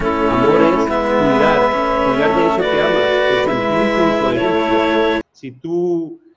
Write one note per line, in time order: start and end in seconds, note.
0.00 0.87 A3
0.00 0.87 C#4
0.00 1.29 E4
0.00 0.89 A4
0.87 1.74 G#3
0.87 1.72 B3
0.87 2.60 E5
1.29 2.16 B4
1.72 3.49 A3
1.72 2.59 C#4
2.17 2.61 A4
2.59 3.45 F#4
2.59 4.35 B4
2.59 3.46 D5
3.46 4.36 G#3
3.46 5.21 E4
3.46 4.33 E5
4.35 5.21 A3
4.35 5.21 A4
4.35 5.21 C#5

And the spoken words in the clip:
Amor es cuidar, cuidar de eso que amas, con sentido y con coherencia. Si tú